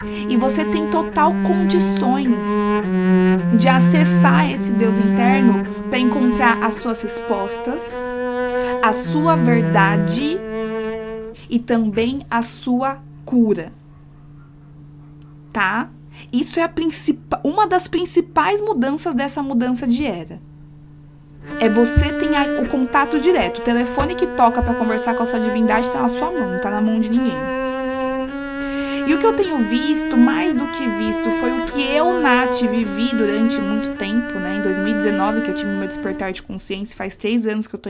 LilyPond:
\new Staff \with { instrumentName = "cello" } { \time 4/4 \tempo 4 = 53 gis4 g4 gis8 fis8 f4 | g4 gis4 ais4 b4 | e4 a4 d2~ | d1~ |
d2. d'4 | ais4 b2. | c'4 cis'4 dis'4 e'4 | b4 cis'4 d'2 | }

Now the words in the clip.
E você tem total condições de acessar esse Deus interno para encontrar as suas respostas, a sua verdade e também a sua cura. Tá? Isso é a uma das principais mudanças dessa mudança de era é você tem o contato direto. O telefone que toca para conversar com a sua divindade está na sua mão, não tá na mão de ninguém. E o que eu tenho visto, mais do que visto, foi o que eu, Nath, vivi durante muito tempo, né? Em 2019, que eu tive meu despertar de consciência, faz três anos que eu tô